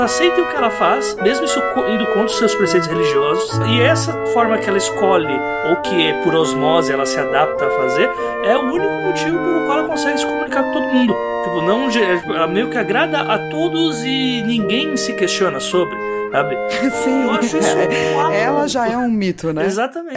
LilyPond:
<<
  \new Staff \with { instrumentName = "trumpet" } { \time 4/4 \tempo 4 = 103 dis''4 e''4 fis''8 e''8 dis''4 | e''4 cis''4 a'4 e''4~ | e''4 f''4 g''4 e''4~ | e''4 f''4 d''4 g''4 |
fis''4 g''4 a''4 ais''4~ | ais''4 g''2.~ | g''4 dis''2 c''4 | f''2 dis''2 | }
  \new Staff \with { instrumentName = "horn" } { \time 4/4 b'2 cis''4 b'4~ | b'4 a'4 e'4 a'4~ | a'2 g'2 | c''2 ais'2 |
a'4 ais'4 c''4 d''4~ | d''4 ais'2.~ | ais'2. gis'4 | c''4 ais'8 gis'8 g'2 | }
  \new Staff \with { instrumentName = "trombone" } { \time 4/4 fis'4 gis'4 fis'2 | e'2 cis'4. d'8 | e'8 cis'8 d'2 c'4 | g'4 f'2 dis'8 d'8 |
c'4 d'4 dis'4 f'4~ | f'4 dis'2.~ | dis'1~ | dis'4 d'4 ais2 | }
  \new Staff \with { instrumentName = "tuba" } { \time 4/4 b4 gis4 ais4 b8 a8 | gis8 e8 a4 a,4 a8 b8 | cis'8 a8 d'4 b4 c'4~ | c'8 ais8 a4 ais4 dis4 |
dis'4 d'4 c'4 ais4~ | ais4 dis2.~ | dis4 g2 gis4~ | gis4 ais4 dis2 | }
>>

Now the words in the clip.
aceitem o que ela faz, mesmo isso indo contra os seus preceitos religiosos. E essa forma que ela escolhe, ou que por osmose ela se adapta a fazer, é o único motivo pelo qual ela consegue se comunicar com todo mundo. Tipo, não, ela meio que agrada a todos e ninguém se questiona sobre sabe? Sim. Eu acho isso uau. Ela já é um mito, né? Exatamente.